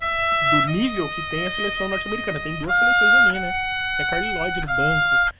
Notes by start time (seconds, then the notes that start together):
0.00 E5
0.67 D#5
2.67 F5
3.33 F#5
4.67 F5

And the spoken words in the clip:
do nível que tem a seleção norte-americana. Tem duas seleções ali, né? A Carly Lloyd no banco,